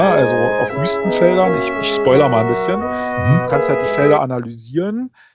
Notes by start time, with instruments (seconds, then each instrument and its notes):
0.00 tuba G#3, trombone D#4, horn C5, trumpet G#5
0.69 tuba C#4, trombone E4, horn G#4, trumpet E5
1.04 tuba B3, trombone D#4
1.40 tuba A#3, trombone C#4, horn F#4
1.75 tuba G#3, horn G#4
2.08 tuba F#3, trombone F#4, horn A#4
2.79 tuba B3, horn B4, trumpet D#5
3.48 tuba A#3, trombone G#4, trumpet E5
3.84 tuba G#3